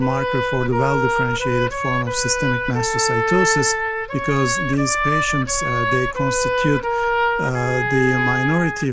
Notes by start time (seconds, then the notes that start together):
0.00 B4
0.71 A#4
1.39 B4
1.70 C#5
2.05 B4
2.74 A4
4.08 C#5
4.76 D5
5.46 C#5
6.14 B4
6.82 A#4
7.54 G#4